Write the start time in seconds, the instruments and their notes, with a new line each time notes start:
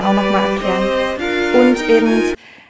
0.00 cello G3, viola G4, violin B4 D5
0.59 cello C4, violin C5 D#5
1.16 cello D4, viola F4, violin A#4 F5
1.74 cello D#4, violin G5
1.80 viola D#4
2.05 viola F4, violin G#5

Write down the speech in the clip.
auch nochmal erklären. Und eben